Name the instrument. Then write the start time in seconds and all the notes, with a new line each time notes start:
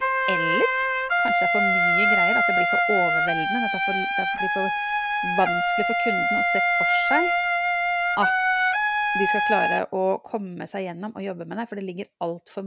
trumpet
0.00 C5
1.09 F5
3.27 G5
4.37 G#5
5.45 F5
8.20 F#5
8.73 G#5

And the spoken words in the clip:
Eller kanskje det er for mye greier, at det blir for overveldende. At det, for, det blir for vanskelig for kunden å se for seg at de skal klare å komme seg gjennom og jobbe med deg, for det ligger altfor